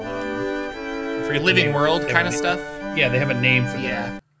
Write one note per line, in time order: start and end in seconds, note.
0.00 0.72 B3
0.00 0.71 D4
0.00 0.72 G4
0.00 1.40 G5
0.72 1.42 C#4
0.72 1.43 E4
0.72 2.79 A4
1.43 4.19 D4
1.43 2.12 D4
1.43 2.79 F#5
2.12 2.80 D3
2.79 4.19 G3
2.79 4.19 B4
2.79 4.19 G5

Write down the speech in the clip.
Um, I forget living world They have a kind of stuff. Yeah, they have a name for Yeah.